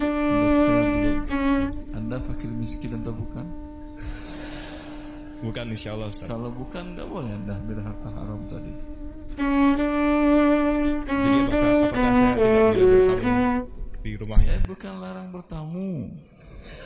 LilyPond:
\new Staff \with { instrumentName = "viola" } { \time 4/4 \tempo 4 = 141 d'2. cis'4 | d'1~ | d'1~ | d'1~ |
d'1~ | d'2 cis'4 d'4~ | d'2 cis'4 d'4 | b4 a4 fis4 b4 | }